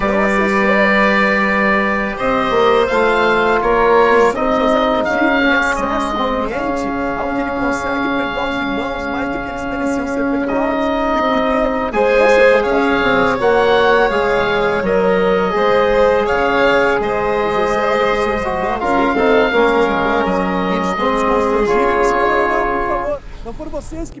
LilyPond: <<
  \new Staff \with { instrumentName = "oboe" } { \time 4/4 \tempo 4 = 83 d''2. dis''4 | f''4 cis''4 dis''4 f''4 | dis''4 f''2.~ | f''2~ f''8 dis''4.~ |
dis''8 gis''4 f''4 fis''4 f''8~ | f''8 dis''2 f''4 dis''8~ | dis''2 f''2 | dis''2 cis''2 | }
  \new Staff \with { instrumentName = "violin" } { \time 4/4 b'2. c''4~ | c''4 ais'4 gis'2~ | gis'1~ | gis'1~ |
gis'8 c''4 cis''2~ cis''8~ | cis''4. c''4 cis''4 c''8~ | c''2 ais'8 a'8 ais'4~ | ais'4 gis'2. | }
  \new Staff \with { instrumentName = "trombone" } { \time 4/4 g'1 | f'2 dis'4. cis'8~ | cis'8 c'8 cis'2.~ | cis'2~ cis'8 dis'4.~ |
dis'8 gis'2 fis'4 gis'8~ | gis'8 ais'4 gis'2~ gis'8~ | gis'4. fis'8 f'8 dis'8 cis'4~ | cis'4 c'4 f'2 | }
  \new Staff \with { instrumentName = "bassoon" } { \time 4/4 g2. c'8 ais8 | a4 ais4 c'4 cis'4 | gis4 cis2.~ | cis4. cis'2 c'8~ |
c'8 gis4 cis'8 c'8 ais4 gis8~ | gis8 fis4 gis4 cis4 gis8~ | gis2 cis'8 c'8 ais8 gis8 | fis4 gis4 cis2 | }
>>